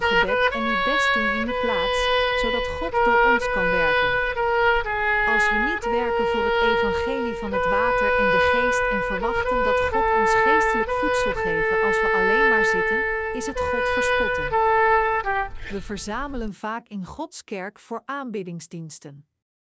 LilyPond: \new Staff \with { instrumentName = "oboe" } { \time 4/4 \tempo 4 = 124 ais'8 b'8 cis''2 b'4~ | b'2 ais'4 b'4~ | b'4 ais'4 gis'2 | ais'2.~ ais'8 b'8~ |
b'2. ais'8 b'8~ | b'8 a'2 b'4 a'8~ | a'1 | b'2 a'4. g'8 | }